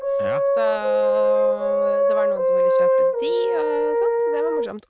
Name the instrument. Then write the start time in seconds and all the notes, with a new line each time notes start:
horn
0.00 C#5
0.81 C5
1.58 C#5
2.36 C5
3.13 A#4